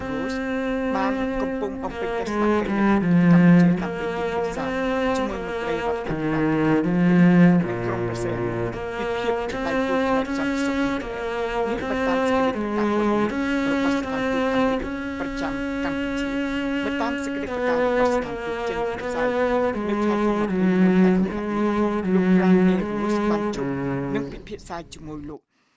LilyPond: \new Staff \with { instrumentName = "cello" } { \time 4/4 \tempo 4 = 79 c'2~ c'8 ais8 gis8 g8 | f4 ais4 c'4 ais4 | dis4 f4 ais,4. ais8~ | ais8 c'4 cis'4 ais4 c'8~ |
c'8 gis4 cis'4 c'4 cis'8~ | cis'2. b4 | ais4 b4 gis4 fis4 | gis4 fis4 gis4 cis4 | }